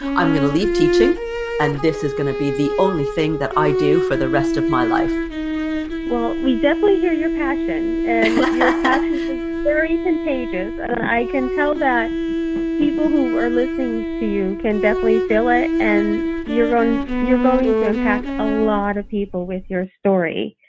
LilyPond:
\new Staff \with { instrumentName = "viola" } { \time 4/4 \tempo 4 = 102 cis'4 f'4 ais'4 gis'4~ | gis'2 fis'4 e'4~ | e'4 dis'4 e'2~ | e'1~ |
e'2. fis'4 | e'1~ | e'4 fis'4 e'2 | d'8 cis'8 b4 a8 b8 cis'4 | }